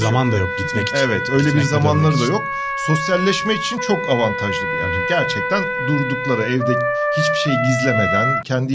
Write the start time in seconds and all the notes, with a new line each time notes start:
0.00 B4
1.91 C#5
3.76 B4
6.59 D5
7.47 E5